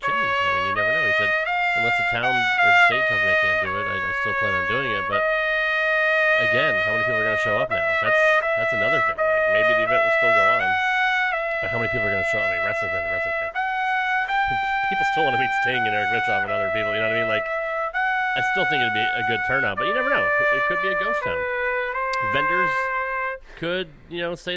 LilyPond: \new Staff \with { instrumentName = "trumpet" } { \time 4/4 \tempo 4 = 82 cis''4 dis''4 f''4 fis''8 f''8 | dis''4 cis''2 dis''4~ | dis''2~ dis''8 e''8 dis''8 e''8~ | e''8 dis''4 e''4 fis''4 e''8~ |
e''2~ e''8 fis''4 g''8~ | g''4. fis''4 e''4.~ | e''8 fis''2~ fis''8 d''4~ | d''4 b'4 c''2 | }